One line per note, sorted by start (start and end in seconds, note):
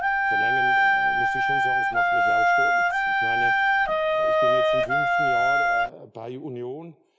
0.00 1.93 G5
1.93 2.91 F5
2.91 3.86 G5
3.86 4.85 D#5
4.88 5.87 F5